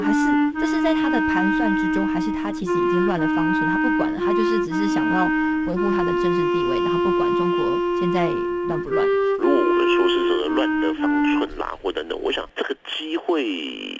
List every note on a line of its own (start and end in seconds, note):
0.00 0.52 D4
0.52 2.60 D#4
2.64 3.14 F4
3.14 4.16 D#4
4.16 4.67 F4
4.67 5.71 D#4
5.72 8.86 F4
8.87 9.39 G4
9.39 10.42 F4
10.42 10.94 D#4
10.94 11.47 D4